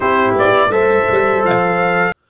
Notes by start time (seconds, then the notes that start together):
0.00 C4 E4 G4 C5
0.34 B3 D5
0.69 A3 A4 C5 E5
1.10 G3
1.43 F3 F5